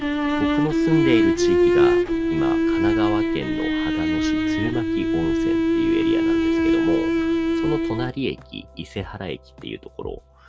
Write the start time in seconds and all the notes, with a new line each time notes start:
0.00 D4
0.70 E4
1.36 F4
2.08 E4
3.40 D#4
4.72 E4